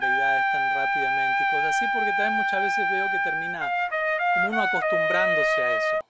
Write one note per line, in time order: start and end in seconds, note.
0.00 3.60 G5
3.60 3.90 F5
3.91 4.19 D#5
4.19 4.49 F5
4.51 4.81 F#5
4.82 6.01 D#5